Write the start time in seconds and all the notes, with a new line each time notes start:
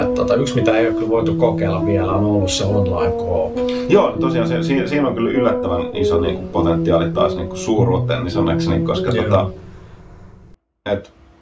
0.00 B3
0.58 E4
1.18 E3
1.78 E4
2.10 D#4
2.37 C#4
2.69 B3
2.96 A#3
3.54 B3
4.14 E3
4.73 F#3
5.34 B3
5.93 G#3
6.23 F#3
6.54 E3
7.14 F#3
7.77 B2
8.31 E3
8.94 F#3